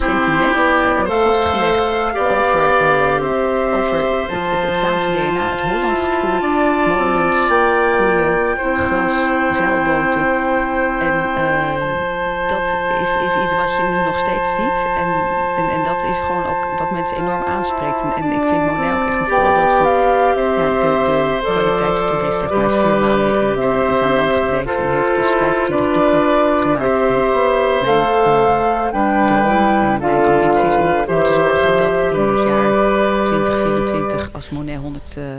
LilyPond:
<<
  \new Staff \with { instrumentName = "flute" } { \time 4/4 \tempo 4 = 56 c''8 d''8 f''2 e''4 | a''2. g''4~ | g''2. a''4~ | a''1~ |
a''2 g''8 f''8 e''4 | d''2 e''4 c''4 | d''4 e''4 f''4 g''4 | f''4 e''4 d''2 | }
  \new Staff \with { instrumentName = "oboe" } { \time 4/4 g'4 c''4 d''4 c''4~ | c''2 d''2 | c''1~ | c''1~ |
c''4 d''2 c''4~ | c''4 b'4 c''4 a'4 | b'4 c''2 b'4 | a'8 b'8 c''4 b'2 | }
  \new Staff \with { instrumentName = "clarinet" } { \time 4/4 e'4 a'4 g'2 | f'1 | e'2. f'4~ | f'1~ |
f'2 g'2 | a'4 g'2 f'4~ | f'4 g'4 a'4 d'8 e'8 | f'4 g'2. | }
  \new Staff \with { instrumentName = "bassoon" } { \time 4/4 c'8 b8 a4 b4 c'4 | f4 f'8 e'8 d'8 c'8 ais4 | c'2. f4~ | f1 |
f'8 e'8 d'8 c'8 b4 c'4 | f4 g4 c'4 f'8 e'8 | d'4 c'8 b8 a4 g4 | d4 e8 f8 g2 | }
>>